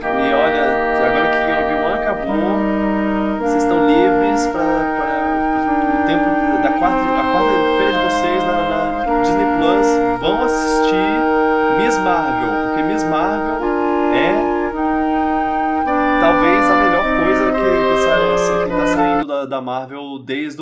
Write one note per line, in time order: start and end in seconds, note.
0.00 2.26 D#3
0.00 2.26 A#3
0.00 2.27 G4
0.00 3.40 D#5
2.26 3.37 G3
2.26 3.40 D#4
2.26 6.79 A#4
3.37 4.50 A#3
3.37 4.54 D4
3.37 4.53 F5
4.52 5.65 D#4
4.52 9.05 D#4
4.52 7.91 G5
5.65 6.78 D4
6.81 7.37 C4
6.81 9.07 C5
7.37 7.91 A#3
7.91 9.04 G#3
7.91 10.18 F5
9.05 10.18 A#3
9.05 10.18 D4
9.05 15.86 A#4
10.19 12.46 D#3
10.19 13.59 D#4
10.19 13.59 G5
12.47 13.60 D#4
13.59 14.72 D4
13.59 14.72 F4
13.59 14.72 G#5
14.72 15.83 D#4
14.72 15.85 D#4
14.72 16.43 G5
15.83 16.96 B3
15.83 16.99 D4
15.83 17.52 D5
16.43 16.99 F5
16.99 18.12 C4
16.99 17.56 D#4
16.99 18.10 D#5
17.52 18.12 G4
17.52 18.66 C5
18.10 19.23 F3
18.10 18.68 G#4
18.10 18.67 D5
18.69 19.23 D4
18.69 18.96 B4
18.69 18.95 D#5
18.95 19.23 A4
18.95 19.23 F5